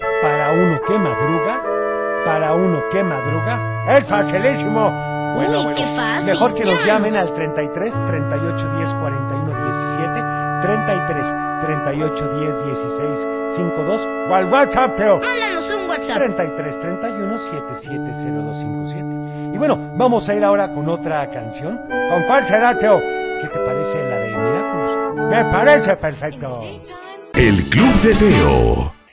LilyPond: <<
  \new Staff \with { instrumentName = "trumpet" } { \time 4/4 \tempo 4 = 74 e''4 cis''4 d''4 cis''4~ | cis''4 fis''2. | e''2.~ e''8. d''16~ | d''2~ d''8. e''4~ e''16~ |
e''1~ | e''2 fis''2~ | fis''2. g''4 | fis''4 e''2 fis''4 | }
  \new Staff \with { instrumentName = "horn" } { \time 4/4 cis''4 a'4 b'4 a'4~ | a'1~ | a'1~ | a'1~ |
a'1~ | a'1~ | a'2. b'4 | fis'4 b'4 a'2 | }
  \new Staff \with { instrumentName = "trombone" } { \time 4/4 a'4 e'2.~ | e'4 d'2.~ | d'4.~ d'16 cis'2 fis'16~ | fis'2~ fis'8. cis'4~ cis'16~ |
cis'1~ | cis'2 d'2~ | d'1~ | d'2 cis'4 a4 | }
  \new Staff \with { instrumentName = "tuba" } { \time 4/4 a2 gis4 a4 | a,4 d2. | a4.~ a16 a,2 d16~ | d4.~ d16 d'4 a4~ a16~ |
a1~ | a2 d2~ | d4 d'4 cis'4 b4 | a4 g4 a4 d4 | }
>>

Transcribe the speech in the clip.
para uno que madruga, para uno que madruga, es facilísimo. Bueno, Uy, bueno, qué fácil. mejor que nos llamen al 33 38 10 41 17, 33 38 10 16 52 o al WhatsApp, Teo. Mándanos un WhatsApp. 33 31 770257. Y bueno, vamos a ir ahora con otra canción. ¿Con cuál será, Teo? ¿Qué te parece la de Miraculous? Me parece perfecto. El Club de Teo.